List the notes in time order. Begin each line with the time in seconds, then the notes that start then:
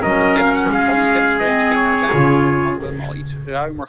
0.00 F#3 C#4 A#4 D#5
0.37 F5
0.53 F#5
0.69 G#3 G#4 F5
1.39 C4 D#5
1.75 C#5
2.10 C#3 F4